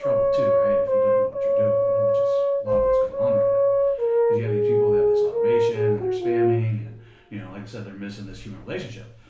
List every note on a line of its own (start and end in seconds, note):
0.00 0.87 C#5
0.87 1.31 C5
1.32 2.65 C#5
2.65 3.10 C5
3.10 3.98 C#5
3.98 4.42 A#4
4.43 5.32 G#4
5.32 5.75 A#4
5.75 5.97 G#4
6.00 6.20 F#4
6.20 6.64 F4